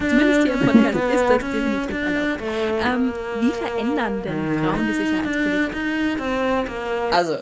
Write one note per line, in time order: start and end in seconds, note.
0.00 0.47 D4
0.47 0.92 C#4
0.92 1.40 B3
1.40 1.88 C#4
1.91 2.38 D4
2.39 2.86 A3
2.88 4.27 A#3
4.27 4.74 D#3
4.76 5.23 D#4
5.23 5.71 D4
5.73 6.18 D#4
6.18 6.65 C4
6.67 7.15 A#3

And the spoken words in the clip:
Zumindest hier im Podcast ist das definitiv erlaubt. Ähm, wie verändern denn Frauen die Sicherheitspolitik? Also,